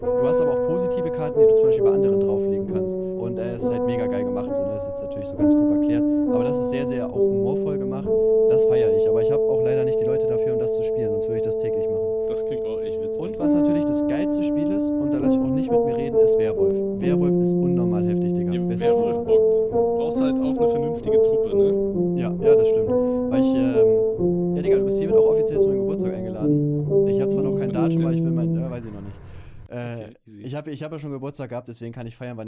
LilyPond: \new Staff \with { instrumentName = "tuba" } { \time 4/4 \tempo 4 = 67 b4. a8 g4 fis4 | b4 cis'4 d'4 b4 | g4 a2.~ | a2. d'4~ |
d'4 c'8 ais8 a8 g8 f4~ | f4 ais8 a8 ais8 c'8 ais8 a8 | g8 f8 a8 b8 c'8 a8 f8 g8 | a8 g8 fis8 d8 g4 e4 | }